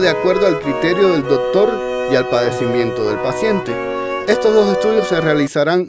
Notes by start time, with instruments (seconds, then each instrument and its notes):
0.00 double bass G#3, trombone D#4, clarinet G#4, violin B4
0.32 trombone E4
0.62 double bass A#3, trombone D#4, clarinet F#4, violin C#5
0.91 trombone C#4
1.23 trombone B3, double bass B3, violin D#5
2.47 double bass B2
3.04 double bass B3, trombone D#4, violin B4
3.64 double bass A#3, trombone C#4, violin C#5
4.25 trombone B3, double bass B3, violin D5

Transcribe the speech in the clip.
de acuerdo al criterio del doctor y al padecimiento del paciente. Estos dos estudios se realizarán